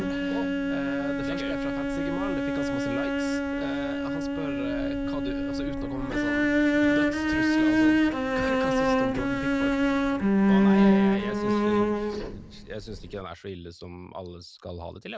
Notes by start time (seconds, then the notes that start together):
0.00 C#4
6.13 D4
7.12 D#4
8.12 C4
9.18 C#4
10.20 G3
11.18 G#3